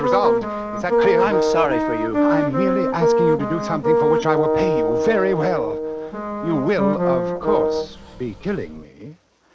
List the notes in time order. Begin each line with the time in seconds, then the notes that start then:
0.00 B3
0.21 A#3
0.40 G#3
0.88 A#3
1.28 D#3
1.68 D#4
2.13 D4
2.52 C4
2.99 A#3
3.37 G#3
3.83 A#3
4.22 D#3
6.12 G#3
6.77 G3
6.96 F3
7.43 D#3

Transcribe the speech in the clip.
resolved. Is that clear? I'm sorry for you. I'm merely asking you to do something for which I will pay you very well. You will, of course, be killing me.